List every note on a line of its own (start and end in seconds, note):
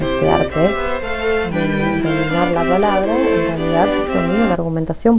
0.00 0.49 C3
0.00 0.23 E4
0.00 0.49 G4
0.00 0.24 C5
0.23 0.49 F4
0.23 0.49 D5
0.49 0.75 C4
0.49 1.01 G4
0.49 1.50 C5
0.49 1.02 E5
0.75 1.00 B3
1.00 1.49 A3
1.00 1.51 A4
1.00 1.51 F5
1.49 2.00 G3
1.49 1.77 D4
1.49 2.01 B4
1.49 2.02 G5
1.80 2.28 E4
2.04 2.27 A3
2.04 2.29 C5
2.04 2.55 F5
2.27 2.52 B3
2.27 2.53 D4
2.27 2.53 D5
2.53 2.80 C4
2.53 2.81 C4
2.53 3.04 G4
2.53 2.81 E5
2.81 3.04 B3
2.81 3.02 D4
2.81 3.03 D5
3.02 3.54 A3
3.02 3.53 E4
3.02 3.54 C5
3.08 3.56 A4
3.54 4.05 B3
3.54 4.06 D4
3.54 4.55 G4
3.54 4.08 D5
4.06 4.31 C4
4.06 4.55 C4
4.06 4.29 E5
4.29 4.55 D4
4.29 4.54 F5